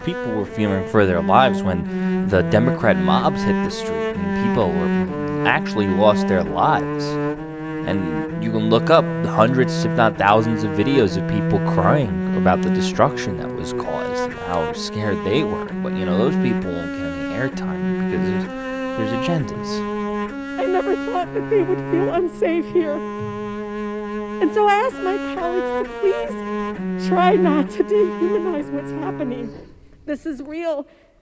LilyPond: \new Staff \with { instrumentName = "cello" } { \time 4/4 \tempo 4 = 65 b8 a8 g4 fis8 e8 fis8 g8 | a8 g8 fis8 d8 g4 d4 | dis4 e2 dis4 | e4 fis4 b,4 b8 ais8 |
gis4 fis4 cis'4 fis4 | c'4 gis4 cis'4 cis4 | gis2. cis'8 b8 | ais8 gis8 fis4 gis4 cis4 | }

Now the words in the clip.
People were fearing for their lives when the Democrat mobs hit the street. I mean, people actually lost their lives. And you can look up hundreds, if not thousands, of videos of people crying about the destruction that was caused and how scared they were. But you know, those people won't get any airtime because there's there's agendas. I never thought that they would feel unsafe here. And so I ask my colleagues to please try not to dehumanize what's happening. This is real.